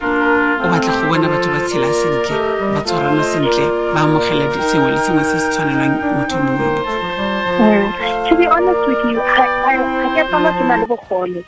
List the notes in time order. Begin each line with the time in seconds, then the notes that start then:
0.00 A#3 D4 F4 A#4
0.57 A3 C4 C5
0.85 G4
1.11 F3 F4 A4
1.70 A#3 A#4 D5
2.27 A3 G4 D#5
2.59 G3
2.83 A3 F4 C5 F5
3.17 D#5
3.42 A#3 A#4 D5
4.02 A#2
4.56 D#3 D#4 G5
5.72 D#4
6.00 D4
6.28 C4 C5
6.57 A#3
6.83 A3 F4 A5
7.01 F3
7.16 G3
7.44 F3
7.97 A3 F5
8.56 A#3 A#4 D5
9.13 B3 D5 G5
9.69 C4 E4 C5
10.27 F3 F4 A5
10.56 E4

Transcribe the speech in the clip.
o batla go bona batho ba tshela sentle ba tshwarana sentle ba amogela sengwe le sengwe se se motho mongwe le mongwe Mm. To be honest with you, I, I, I get a lot in bogole.